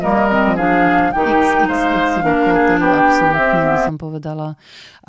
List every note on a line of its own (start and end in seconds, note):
0.00 0.57 G3
0.00 0.29 A#3
0.00 0.55 A#4
0.00 0.56 D#5
0.29 0.57 C4
0.55 1.12 F3
0.55 1.13 D4
0.55 1.10 G#4
0.55 1.11 F5
1.11 1.68 D#3
1.11 2.21 D#4
1.11 1.67 G4
1.11 1.67 G5
1.67 2.23 G#3
1.67 2.23 C5
1.67 2.79 F5
2.21 2.78 A#3
2.21 3.32 D4
2.21 2.53 A#4
2.53 2.80 G#4
2.80 3.35 B3
2.80 3.89 G4
2.80 3.33 G5
3.33 3.62 C4
3.33 3.89 C4
3.33 3.89 E5
3.62 3.89 B3